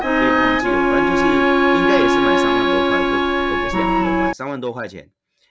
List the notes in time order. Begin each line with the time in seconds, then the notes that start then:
0.00 C4 D#4 D#5 G#5
0.61 C#4 F4 C#5
3.71 F#3 E4 A#5
4.03 G#5